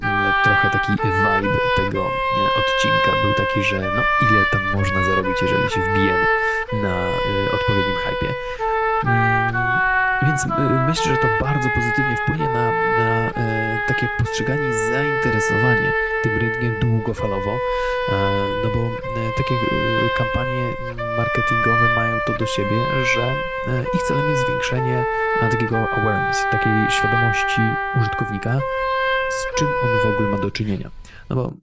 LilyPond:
\new Staff \with { instrumentName = "oboe" } { \time 4/4 \tempo 4 = 63 g'4 a'8 b'8 c''2 | d''4 cis''8 b'8 a'4 b'4~ | b'4 a'8 g'8 fis'4 e'8 a'8 | gis'4 a'4 gis'4 a'4~ |
a'2 b'2 | c''2 d''4. c''8~ | c''4 b'4 a'4 g'4~ | g'2 c''4 b'4 | }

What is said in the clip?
mm, trochę taki vibe tego odcinka był taki, że no ile tam można zarobić, jeżeli się wbijemy na y, odpowiednim hypie. Więc y, myślę, że to bardzo pozytywnie wpłynie na, na e, takie postrzeganie i zainteresowanie tym rynkiem długofalowo, e, no bo e, takie kampanie marketingowe mają to do siebie, że ich celem jest zwiększenie takiego awareness, takiej świadomości użytkownika, z czym on w ogóle ma do czynienia. No bo